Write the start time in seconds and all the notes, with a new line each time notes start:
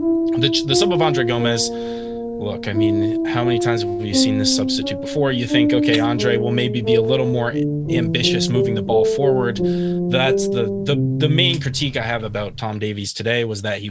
0.00 E4
0.69 F4
1.37 A#3
2.73 E4
3.41 F4
4.12 C4
4.80 C#4
5.48 D4
6.16 G#3
6.84 A3
7.51 D3
7.87 E3
8.22 F3
8.53 G3
8.89 A3
9.20 G3
9.58 F3
10.24 G3
10.91 C3